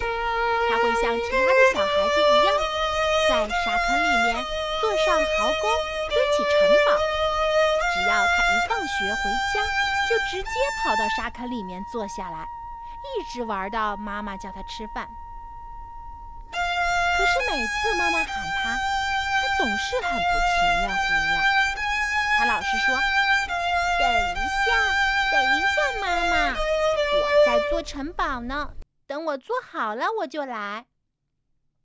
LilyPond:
\new Staff \with { instrumentName = "violin" } { \time 4/4 \tempo 4 = 69 ais'4. c''8 d''4 dis''4 | f''4 dis''2 d''4 | dis''4 f''4 g''2 | a''4 ais''2.~ |
ais''2. f''4 | gis''4 g''2 f''4 | g''4 gis''4 g''4 f''4 | g''2 f''8 dis''8 d''4 | }